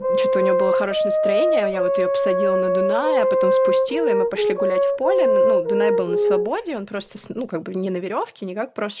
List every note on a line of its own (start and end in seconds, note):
0.00 0.86 C5
0.88 1.73 D#5
1.73 3.02 C#5
3.02 3.88 C5
3.89 4.32 A#4
4.34 4.55 G#4
4.55 4.98 C#5
5.01 5.65 C5
5.65 6.06 A#4
6.06 6.49 G#4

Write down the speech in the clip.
что-то у него было хорошее настроение, я вот ее посадила на Дунай, а потом спустила, и мы пошли гулять в поле. Ну, Дунай был на свободе, он просто, ну, как бы не на веревке, никак, просто